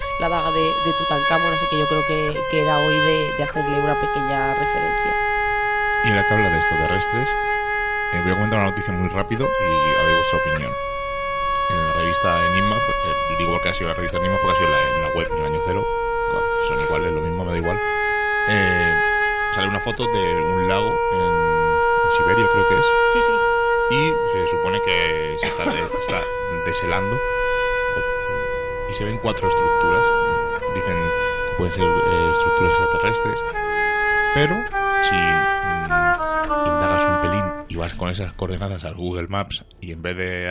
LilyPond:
\new Staff \with { instrumentName = "oboe" } { \time 4/4 \tempo 4 = 51 cis''2 c''4 gis'4~ | gis'1 | c''4 cis''2. | c''4 ais'2 gis'4~ |
gis'4 ais'2.~ | ais'2 b'2~ | b'4 ais'4 b'4 ais'4~ | ais'8 gis'4 g'4 f'16 dis'16 d'4 | }